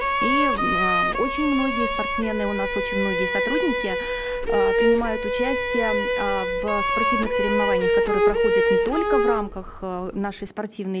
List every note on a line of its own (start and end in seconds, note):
0.00 0.56 C#5
0.57 1.13 D#5
1.14 2.22 C#5
2.22 4.44 B4
4.46 5.02 A#4
5.04 6.67 B4
6.67 7.23 C#5
7.26 7.81 B4
7.81 8.07 A#4
8.07 8.34 G#4
8.34 8.89 A#4
8.92 9.47 G#4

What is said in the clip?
И очень многие спортсмены, у нас очень многие сотрудники принимают участие в спортивных соревнованиях соревнованиях, которые проходят не только в рамках э, нашей спортивной